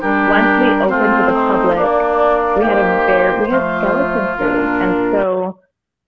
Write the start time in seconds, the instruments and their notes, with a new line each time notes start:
0.00 bassoon G3, clarinet D4, oboe G4, flute A#4
0.86 bassoon A3, clarinet C4, oboe F4, flute C5
1.32 oboe D#4
1.74 clarinet A#3, bassoon A#3, oboe D4, flute D5
2.60 bassoon D#3, oboe G4, flute C5
3.49 bassoon F3, clarinet A3, oboe F4
4.37 bassoon A#2, clarinet D4, flute A#4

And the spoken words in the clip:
once we opened to the public, we had a very we had skeleton crew, and so